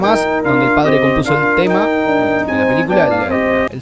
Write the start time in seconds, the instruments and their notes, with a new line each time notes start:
0.00 tuba D#4, trombone D#4, horn A#4, trumpet G5
0.42 tuba D4, trombone F4, trumpet F5
0.82 tuba C4, trombone G4, horn C5, trumpet D#5
1.24 tuba D4, trombone F4, horn A#4, trumpet F5
1.64 tuba D#4, trombone D#4, trumpet G5
2.06 tuba D4
2.47 tuba C4, horn C5, trumpet G#5
2.86 tuba B3, trombone D4, horn D5, trumpet G5
3.10 trumpet F5
3.27 tuba C4, trombone G4, horn C5, trumpet D#5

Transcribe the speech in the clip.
Más, donde el padre compuso el tema eh, de la película, el, el- el